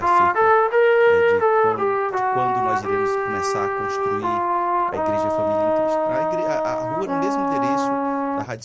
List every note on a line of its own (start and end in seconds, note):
0.01 0.34 F4
0.34 0.70 A4
0.71 1.40 A#4
1.40 1.75 A4
1.77 2.12 G4
2.12 2.83 F#4
2.84 4.22 G4
4.22 4.93 F4
4.95 7.05 D#4
7.05 8.46 C#4